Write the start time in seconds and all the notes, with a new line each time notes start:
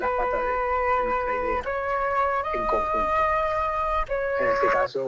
0.00 B4
1.64 C#5
2.43 D#5
4.08 C#5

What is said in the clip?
las patas de, nuestra idea en conjunto. En este caso,